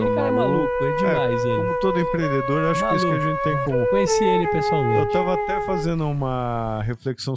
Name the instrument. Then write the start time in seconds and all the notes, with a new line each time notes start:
flute
0.00 B4
2.20 C#5
3.70 B4
4.06 A4
4.42 G#4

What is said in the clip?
aquele cara é maluco, é demais ele. Como todo empreendedor, acho que isso que a gente tem com Conheci ele pessoalmente. Eu estava até fazendo uma reflexão